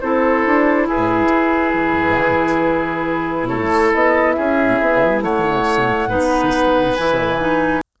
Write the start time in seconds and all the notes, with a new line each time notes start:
0.00 C4 E4 A4 C5
0.46 D4
0.87 E4 G#4 B4
1.73 E3
3.47 A3 A4 C#5
3.93 B3 D#5
4.32 C#4 G#4 E5
4.80 B3
5.21 A3 C#5 F#5
6.08 B3 D#4 B4
6.95 E3 E4 G#5
7.39 D#4